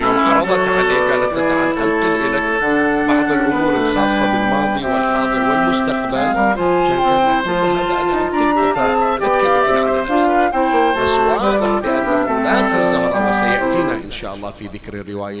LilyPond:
<<
  \new Staff \with { instrumentName = "flute" } { \time 4/4 \tempo 4 = 137 a'8 b'8 cis''4 d''2 | cis''2 fis''2~ | fis''4 g''2 e''4~ | e''2 f''4 gis''4 |
g''4 a''2 ais''4 | a''4 g''8 f''8 e''4 f''4 | g''4 a''4 d''4 e''4~ | e''4 d''2 c''4 | }
  \new Staff \with { instrumentName = "oboe" } { \time 4/4 e'4 a'2 gis'4 | a'1 | b'2. g'4~ | g'2 gis'8 ais'8 c''4~ |
c''2. d''8 e''8 | f''8 e''8 d''4. c''4 b'8 | c''2 b'8 a'8 g'4 | a'2 g'2 | }
  \new Staff \with { instrumentName = "clarinet" } { \time 4/4 cis'4 fis'2 e'4~ | e'2 d'2~ | d'2. c'4~ | c'2. f'4~ |
f'8 e'8 f'2~ f'8 g'8 | gis'4 g'2 f'4 | e'4 fis'4 g'8 f'8 e'8 d'8 | c'2 b4 e'4 | }
  \new Staff \with { instrumentName = "bassoon" } { \time 4/4 a8 gis8 fis4 b4 e4 | a2 d4 d'8 cis'8 | b8 a8 g2 c'4~ | c'2 gis8 g8 f4 |
c'4 f4 f'8 dis'8 d'4 | c'4 b4 c'4 d'4 | c'8 ais8 a4 g4 c'8 b8 | a8 g8 f4 g4 c4 | }
>>